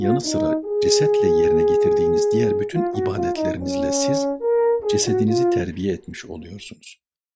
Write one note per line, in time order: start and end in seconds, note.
0.00 0.21 F4
0.24 0.63 D#4
0.63 2.72 G#4
2.72 2.93 F4
2.93 3.14 F#4
3.16 3.35 F4
3.35 3.56 D#4
3.59 4.40 C#4
4.40 4.82 A#4
4.82 5.03 G#4
5.06 5.26 F#4
5.26 5.68 F4